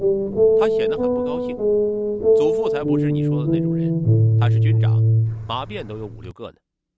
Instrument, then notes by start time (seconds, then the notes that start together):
tuba
0.00 G3
0.35 A3
0.97 B3
1.57 G#3
2.22 A3
2.82 D3
3.44 E3
4.04 A2